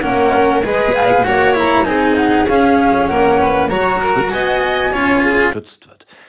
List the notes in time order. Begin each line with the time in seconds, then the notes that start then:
0.00 A#3 C#4 A#4 F#5
0.64 G#3 G#4 B4 D#5
0.95 F5
1.24 A#3 F#4 C#5 F#5
1.54 E4 A#5
1.84 C4 D#4 G#4 G#5
2.16 F#5
2.47 C#4 F5
3.06 A#3 A#4 F#5
3.39 B4
3.68 F#3 F#4 C#5 A#5
4.01 A#4
4.30 B3 D#5 G#5
4.91 C#4 F4 C#5
5.23 G#4